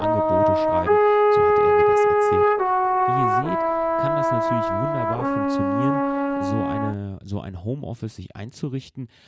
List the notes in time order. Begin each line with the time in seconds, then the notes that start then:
0.00 D#4
0.86 G#4
2.58 F#4
3.44 E4
5.20 C#4